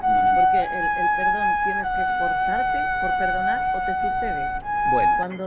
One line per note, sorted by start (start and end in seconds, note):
0.00 0.61 F#5
0.61 1.82 G#5
1.82 4.60 F#5
4.62 5.23 G#5